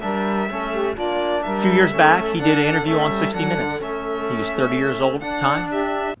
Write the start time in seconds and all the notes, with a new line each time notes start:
0.00 G3 D4 A#4 E5
0.49 A3 C#4 A4
0.71 G4
0.94 A#3 D4 F4 D5
1.42 G3 A#4 E5
1.91 A3 C#4 A4
2.38 D4 F#5
2.85 A3 C#4 E5
3.08 G3
3.32 F#3 D4 F#5
3.59 D3
3.79 A3 C#4 E5
5.20 D4 F#5
5.69 G4 E5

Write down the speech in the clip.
A few years back, he did an interview on 60 Minutes. He was 30 years old at the time.